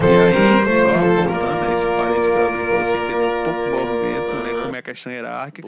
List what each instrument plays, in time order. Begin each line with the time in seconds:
0.00 double bass F3, horn C4, violin A4, trumpet C5
0.33 double bass G3, violin A#4
0.65 double bass A3, horn F4, violin C5
0.93 double bass F3
1.01 violin A4
1.27 double bass A#3, violin A#4, trumpet D5